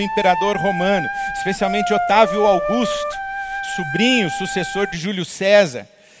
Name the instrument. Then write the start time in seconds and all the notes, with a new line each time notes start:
flute
0.00 A5
0.52 G5
1.58 F5
2.11 D5
3.11 G5